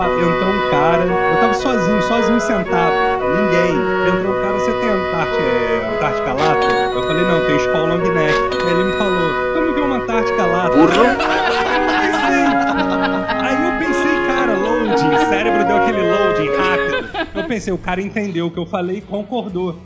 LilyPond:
<<
  \new Staff \with { instrumentName = "flute" } { \time 4/4 \tempo 4 = 113 dis''4. e''8 fis''4 dis''4~ | dis''8 e''8 fis''4 dis''4 cis''4 | dis''2. e''4 | fis''4 dis''2 cis''4 |
dis''2. cis''4 | dis''8 f''8 fis''2 f''4 | dis''2 cis''2 | fis''4 f''4 dis''4 cis''4 | }
  \new Staff \with { instrumentName = "oboe" } { \time 4/4 b'2 cis''4 b'4~ | b'4 cis''4 b'4 ais'4 | b'1 | cis''4 b'2 cis''4 |
b'2. cis''4 | b'4 ais'4 gis'2 | ais'4 gis'2. | ais'4 gis'8 ais'8 c''4 cis''4 | }
  \new Staff \with { instrumentName = "clarinet" } { \time 4/4 fis'1 | gis'4 fis'2.~ | fis'2. gis'4 | fis'1~ |
fis'1~ | fis'2 dis'4 cis'4~ | cis'4 c'4 f'4. dis'8 | cis'8 dis'8 f'8 fis'8 gis'2 | }
  \new Staff \with { instrumentName = "bassoon" } { \time 4/4 b,4 b4 ais4 b4 | ais8 gis8 ais4 b4 fis4 | b2 ais4 gis4 | ais4 b2 ais4 |
b2. ais4 | b8 cis'8 dis'8 ais8 b8 gis8 cis'8 cis8 | fis4 gis4 cis4 cis'8 b8 | ais4 cis'4 gis4 cis4 | }
>>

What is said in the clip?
Entrou um cara, eu tava sozinho, sozinho sentado. Ninguém. Entrou um cara, você tem Antártica, é, Antártica Lata? Eu falei, não, tem Skull Long Neck. Aí ele me falou, então me vê uma Antártica Lata. Burro! Aí eu pensei. Aí eu pensei, cara, loading. Cérebro deu aquele loading rápido. Eu pensei, o cara entendeu o que eu falei e concordou.